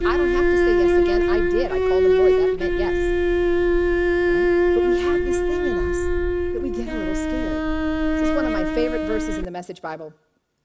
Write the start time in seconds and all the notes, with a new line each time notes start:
0.00 F4
1.69 F#4
2.59 F4
6.85 D#4